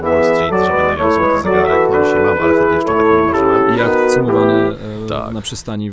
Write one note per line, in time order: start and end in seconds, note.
0.00 0.47 E3
0.00 0.47 B3
0.00 0.48 G#4
0.00 0.51 E5
0.48 0.73 F#3
0.48 0.95 F#4
0.48 0.69 A4
0.48 0.97 D5
0.69 0.96 G#3
0.69 0.93 B4
0.95 1.21 A3
0.95 1.44 E4
0.95 1.18 C#5
0.95 1.44 C#5
1.18 1.42 G#3
1.18 1.42 B4
1.42 1.66 F#3
1.42 2.37 F#4
1.42 2.38 A4
1.42 1.65 D5
1.65 1.91 E3
1.65 1.88 E5
1.91 2.37 D3
1.91 2.85 B4
2.37 2.85 E3
2.37 3.78 E4
2.37 2.83 G#4
2.83 3.32 A2
2.83 3.30 A4
2.83 3.33 C#5
3.30 3.80 C#3
3.30 3.78 G4
3.30 3.77 A4
3.77 4.25 D#3
3.77 4.73 B3
3.77 4.27 F#4
3.77 4.24 B4
4.25 4.72 E3
4.25 4.75 E4
4.25 4.75 G4